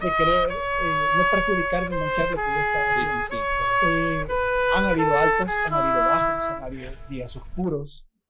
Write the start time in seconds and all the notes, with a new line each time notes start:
0.00 D#5
0.48 C#5
1.90 C5
2.36 G#4
3.30 C#5
4.28 B4
4.97 A4
5.47 G#4
5.70 E4